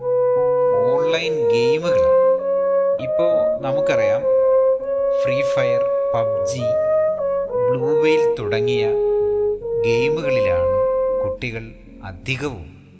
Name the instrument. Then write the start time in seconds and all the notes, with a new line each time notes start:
horn
0.00 B4
1.22 A#4
1.81 C5
2.38 C#5
2.98 D#5
3.60 C#5
4.20 C5
4.79 C#5
6.58 D#5
7.18 C#5
7.49 B4
7.78 A#4
8.39 G#4
9.61 A#4
10.21 C5